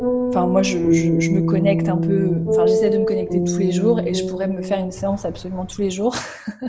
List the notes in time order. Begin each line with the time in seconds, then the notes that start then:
0.00 B3
0.83 E3
2.45 A3
3.29 F3
4.11 F#3